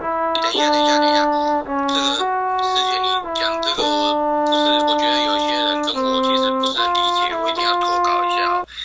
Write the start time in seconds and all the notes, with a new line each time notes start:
0.00 E4
0.56 D4
1.65 C#4
2.18 F#4
3.24 E4
3.80 D4
5.93 C4
6.76 F4
7.30 E4
7.56 F4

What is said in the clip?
等一下，等一下，等一下，这个师姐，你讲这个，我不是，我觉得有一些人跟我其实不是很理解，我一定要脱稿一下哦。